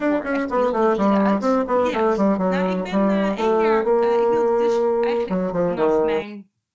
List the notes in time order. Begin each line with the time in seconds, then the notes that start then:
0.00 D4
0.23 C#4
0.50 B3
0.72 A3
0.97 G3
1.40 C4
1.67 B3
1.93 A3
2.16 G3
2.37 F#3
2.91 G3
3.36 A3
3.84 A#3
5.29 F#3
5.52 F3
5.76 D#3